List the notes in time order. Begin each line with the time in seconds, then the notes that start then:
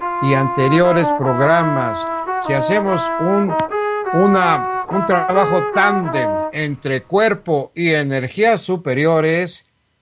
0.00 F4
0.83 E4
1.00 D4
1.26 E4
2.26 F#4
2.45 D#4
2.86 E4
3.48 D#4
3.70 G#4
4.05 F#4
4.91 E4
5.10 F#4
5.32 G#4
5.72 F#4
6.04 E4
6.12 D#4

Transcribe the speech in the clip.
y anteriores programas. Si hacemos un, un trabajo tándem entre cuerpo y energías superiores,